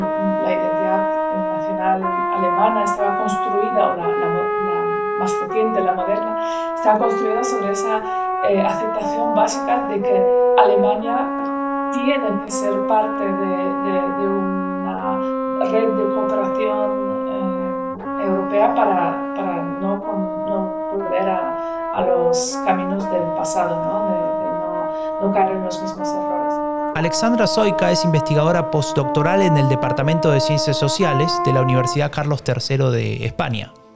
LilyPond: \new Staff \with { instrumentName = "trombone" } { \time 4/4 \tempo 4 = 60 dis'2 f'4 fis'4 | gis'4. fis'8 e'4 g'4 | fis'8 e'8 d'8 cis'8 b4 cis'4~ | cis'8 c'8 cis'2 c'4~ |
c'2 cis'2 | dis'4 e'4 b8 cis'8 dis'4~ | dis'2 d'4 dis'4~ | dis'4 d'4 dis'4 f'4 | }